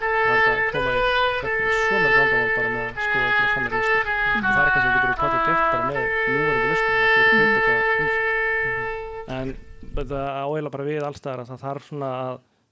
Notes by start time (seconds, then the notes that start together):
0.00 A4
0.73 B4
1.43 A4
2.96 G#4
3.70 A4
4.05 G#4
4.42 F#4
5.17 E4
5.94 A4